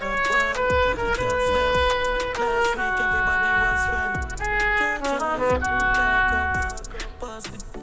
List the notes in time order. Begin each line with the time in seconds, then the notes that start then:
0.00 C#5
0.55 B4
0.97 A#4
1.17 B4
2.36 A#4
2.76 F#4
4.39 G#4
5.00 C#4
5.19 D#4
5.37 B3
5.60 F#4